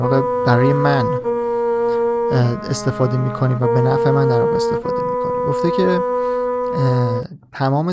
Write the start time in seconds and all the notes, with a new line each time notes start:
0.00 B3
1.23 A#3
2.41 G#3
3.61 A#3
4.82 B3